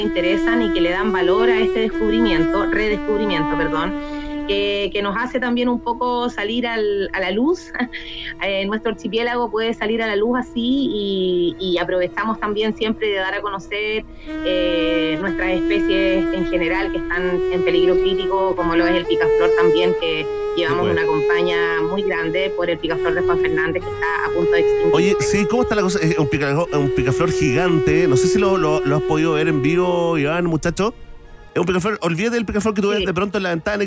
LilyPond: \new Staff \with { instrumentName = "viola" } { \time 4/4 \tempo 4 = 63 e'4 fis'4 e'4 d'4~ | d'4 e'2.~ | e'1~ | e'2. dis'4 |
e'2 fis'4. e'8 | a'4 gis'2. | fis'4 gis'2. | fis'1 | }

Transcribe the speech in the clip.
interesan y que le dan valor a este descubrimiento, redescubrimiento, perdón. Que, que nos hace también un poco salir al- a la luz. Eh, nuestro archipiélago puede salir a la luz así y, y aprovechamos también siempre de dar a conocer eh, nuestras especies en general que están en peligro crítico, como lo es el picaflor también, que llevamos pues. una campaña muy grande por el picaflor de Juan Fernández que está a punto de extinguirse. Oye, sí, ¿cómo está la cosa? Es un, pica- un picaflor gigante. No sé si lo, lo- lo has podido ver en vivo, Iván, muchacho. Es un picaflor, olvídate del picaflor que tú ves de pronto en la ventana y